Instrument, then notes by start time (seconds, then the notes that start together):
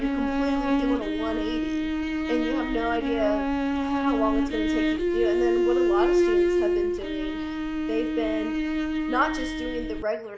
viola
0.00 C#4
1.00 D#4
3.00 C#4
4.50 D#4
4.98 F4
7.02 D#4